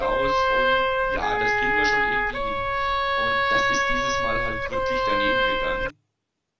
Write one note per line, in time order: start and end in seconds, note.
0.00 1.18 C5
1.21 2.33 G#4
2.33 4.68 C#5
4.71 5.89 C5